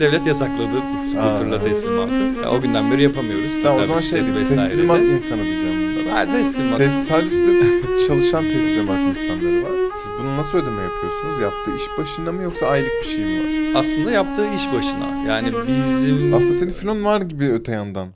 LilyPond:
\new Staff \with { instrumentName = "viola" } { \time 4/4 \tempo 4 = 115 cis'2. gis8 ais8 | c'8 ais16 c'16 cis'4 dis'2 | c'4 f'4 dis'2 | cis'8 c'8 cis'8 dis'8 f'4 fis'8 f'8 |
dis'4 cis'8 dis'8 f'8 fis'8 gis'4~ | gis'1 | ais'4 dis'2 cis'4~ | cis'4. c'16 ais16 c'4 f'4 | }